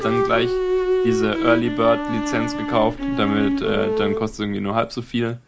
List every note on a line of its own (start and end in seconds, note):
0.00 0.31 G4
0.31 1.30 F#4
1.33 1.62 E4
1.62 2.94 D4
2.98 3.61 C#4
3.61 4.27 A3